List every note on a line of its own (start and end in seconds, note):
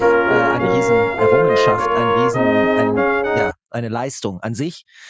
0.00 0.28 A#3
0.00 1.17 C#4
0.00 0.59 F4
0.00 0.58 A#4
0.28 0.57 G#3
0.58 0.87 F#3
0.58 1.18 A#4
0.58 1.46 F5
0.87 1.17 A#3
1.17 1.76 A3
1.17 2.35 F4
1.17 1.76 C5
1.47 1.77 D#5
1.77 2.34 A#3
1.77 2.34 A#4
1.77 2.33 C#5
2.33 2.93 C4
2.33 2.94 D#4
2.33 3.51 G#4
2.33 2.92 D#5
2.94 3.51 C#4
2.94 3.25 C#4
2.94 3.23 F5
3.23 3.51 D#4
3.23 3.51 F#5